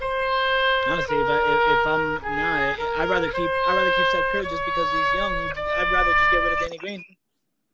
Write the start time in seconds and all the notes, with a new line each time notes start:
0.00 C5
1.08 A#4
2.22 G#4
2.78 A#4
3.33 C5
4.43 C#5
5.56 D5